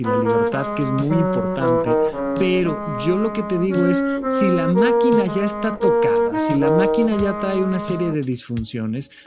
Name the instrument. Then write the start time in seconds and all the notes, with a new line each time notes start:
bassoon
0.04 B3
0.24 A#3
0.51 G#3
1.09 F#3
1.59 E3
1.84 D#3
2.11 C#3
2.63 G#3
3.68 C#4
4.21 C4
4.73 A#3
5.25 G#3
5.79 A#3
6.31 D#4
6.59 D#3
7.09 G#3